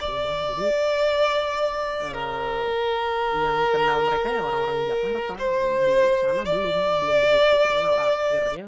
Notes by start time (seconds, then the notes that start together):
0.00 D5
2.13 A#4
5.38 C5
6.45 D5